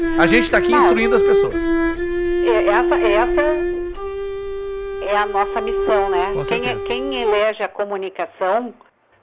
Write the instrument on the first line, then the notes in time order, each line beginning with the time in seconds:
viola
0.00 E4
0.50 F4
0.99 G4
1.51 E4
1.97 F4
3.95 G4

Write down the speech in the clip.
A gente está aqui instruindo as pessoas. É, essa, essa é a nossa missão, né? Com quem, é, quem elege a comunicação